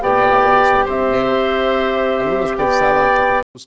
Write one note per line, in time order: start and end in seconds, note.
0.00 0.86 B3
0.00 3.43 G4
0.00 0.85 D5
0.00 0.87 G5
0.85 2.57 C4
0.85 2.56 C5
0.85 2.56 E5
2.56 3.43 B3
2.56 3.43 D5
2.56 3.42 G5